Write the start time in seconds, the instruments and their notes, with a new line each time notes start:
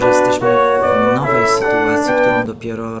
0.00 tuba B3, trombone D4, horn F#4, trumpet B4
0.40 tuba A#3, trombone F#4, horn C#5, trumpet C#5
0.81 tuba B3, trumpet D5
1.03 horn B4
1.21 tuba C#4, trombone E4, horn A4, trumpet E5
1.60 trombone D4, tuba D4, trumpet F#5
2.05 tuba B3, horn B4, trumpet G5